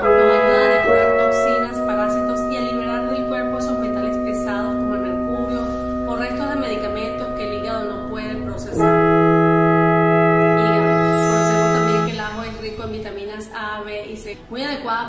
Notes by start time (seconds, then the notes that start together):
0.00 G#3 G#4 B4 E5
0.84 A#3 F#4 C#5
1.67 B3 B4 D#5
8.74 E3 G#4 E5